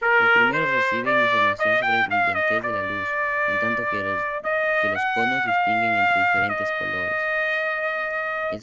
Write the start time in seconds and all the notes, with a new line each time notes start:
0.01 A#4
0.52 C5
1.05 D5
1.58 D#5
1.81 G5
2.10 F5
2.34 D#5
2.63 D5
4.43 D#5
4.95 F#5
5.47 F5
6.48 D#5